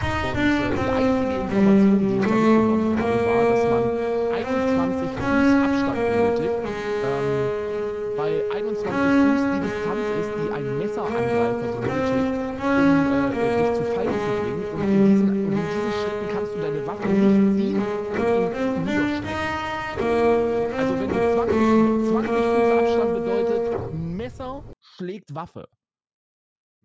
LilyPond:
\new Staff \with { instrumentName = "double bass" } { \time 4/4 \tempo 4 = 81 dis'8 d'8 c'4 g4 a4 | ais2 c'4 cis'4 | ais4 gis2. | cis'4 gis2 ais4 |
c'4 cis'4 ais4 gis4 | g4 gis2 g4 | gis8 ais8 c'8 d'8 dis'4 ais4 | c'8 ais8 a4 ais2 | }